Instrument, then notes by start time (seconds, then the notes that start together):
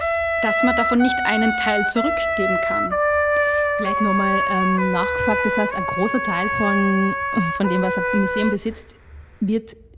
trumpet
0.00 E5
0.99 F#5
1.95 E5
2.90 D5
3.84 C#5
4.77 B4
5.71 C#5
7.63 B4